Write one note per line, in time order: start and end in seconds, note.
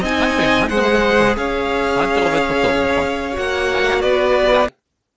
0.00 0.67 C4
0.00 0.69 D#4
0.00 0.67 D#5
0.00 0.68 G#5
0.68 1.36 G#3
0.68 3.32 G#4
0.68 1.36 C5
0.68 1.35 F#5
1.36 3.36 C#4
1.36 4.02 C#5
1.36 3.37 F5
3.32 4.03 A#3
3.32 4.65 F#4
3.32 4.01 F#5
4.01 4.68 B3
4.01 4.68 B4
4.01 4.67 D5